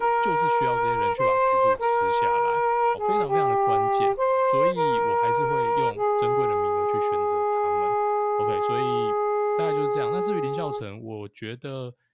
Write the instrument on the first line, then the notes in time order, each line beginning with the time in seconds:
saxophone
0.00 A#4
1.17 C5
1.79 A#4
2.96 G#4
3.26 G4
4.17 C5
4.74 A#4
5.94 G#4